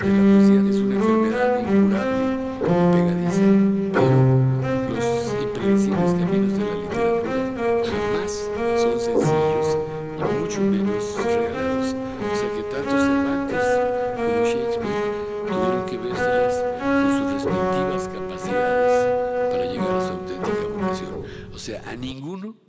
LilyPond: \new Staff \with { instrumentName = "double bass" } { \time 4/4 \tempo 4 = 91 g4. a8 b8 g8 c'4 | f4 g4 c4 c'8 ais8 | gis8 g8 f8 g8 gis8 ais8 c'8 ais8 | gis4 ais4 dis4. gis8 |
g8 gis8 ais8 c'4 gis4 cis'8~ | cis'8 b4 ais4 gis4 fis8~ | fis8 b4 cis'4 fis4. | b2 fis4 gis8 fis8 | }